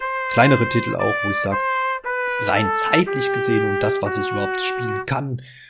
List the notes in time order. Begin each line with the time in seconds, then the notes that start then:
0.00 C5
0.98 D5
1.51 C5
2.04 B4
2.54 A4
3.06 G4
4.04 F#4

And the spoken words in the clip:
kleinere Titel auch, wo ich sag rein zeitlich gesehen und das, was ich überhaupt spielen kann,